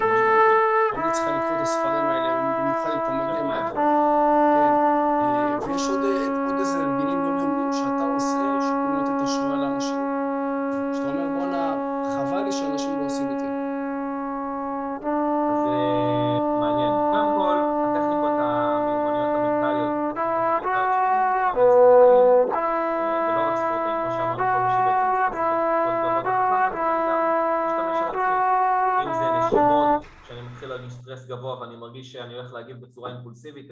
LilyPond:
\new Staff \with { instrumentName = "trombone" } { \time 4/4 \tempo 4 = 64 a'4 e'2. | d'2 cis'2~ | cis'1~ | cis'1 |
d'1~ | d'4. e'8 fis'4 b4 | e'2 fis'4 e'4 | fis'8 e'4. fis'4 e'8 d'8 | }